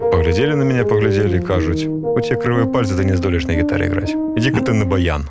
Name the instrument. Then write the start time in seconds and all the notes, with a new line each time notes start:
tuba
0.00 A#3
0.78 G#3
1.00 G3
1.25 F3
1.51 D#3
2.03 A#3
2.53 C4
3.52 D4
4.04 D#4
4.57 C4